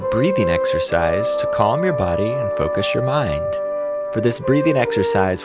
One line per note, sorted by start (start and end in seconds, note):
0.00 0.88 C5
0.89 4.42 D5
4.42 4.84 C5
4.84 5.28 A#4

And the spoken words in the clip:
breathing exercise to calm your body and focus your mind. For this breathing exercise,